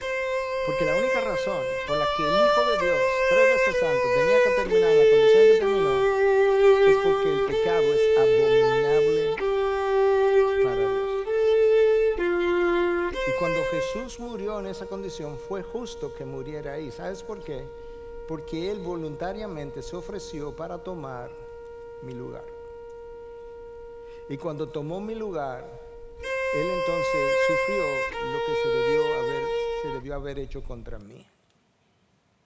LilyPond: \new Staff \with { instrumentName = "violin" } { \time 4/4 \tempo 4 = 64 c''2 d''4 c''4 | b'4 a'4 g'2 | a'2 g'2 | a'4 f'4 c''4 ais'4~ |
ais'1~ | ais'1~ | ais'1 | c''2 ais'2 | }